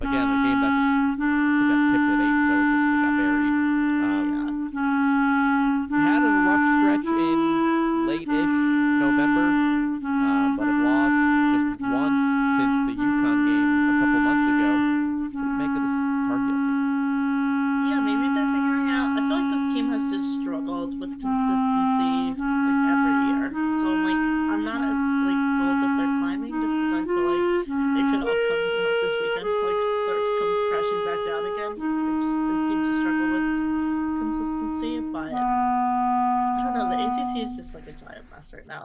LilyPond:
\new Staff \with { instrumentName = "clarinet" } { \time 4/4 \tempo 4 = 51 cis'4 d'2. | cis'4 d'4 e'4 d'4~ | d'8 cis'8 d'4 cis'4 d'4~ | d'4 cis'2.~ |
cis'2 c'4 cis'4 | dis'4 cis'4. dis'8 f'8 cis'8 | ais'4 gis'2 dis'4~ | dis'2 b2 | }